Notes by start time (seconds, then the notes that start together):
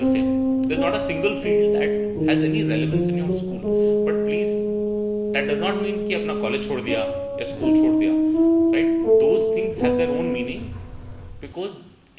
0.00 C4
0.75 C#4
1.43 G#3
2.17 D#3
2.92 F3
3.26 F#3
3.62 G#3
6.87 C#4
7.62 D#4
8.33 E4
9.04 A3
9.80 B3